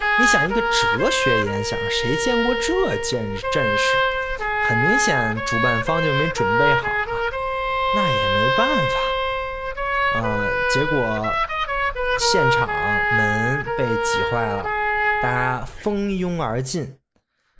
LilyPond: \new Staff \with { instrumentName = "oboe" } { \time 4/4 \tempo 4 = 123 gis'4 ais'4 c''4 ais'4~ | ais'2. c''4~ | c''4 gis'2 cis''4 | c''4 ais'4 gis'8 ais'8 c''4~ |
c''1 | cis''4 b'2 e''8 dis''8 | cis''8 b'8 ais'4 gis'2 | ais'2 gis'2 | }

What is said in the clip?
你想，一个哲学演讲，谁见过这见阵势？很明显，主办方就没准备好啊。那也没办法啊，结果现场门被挤坏了。大家蜂拥而进，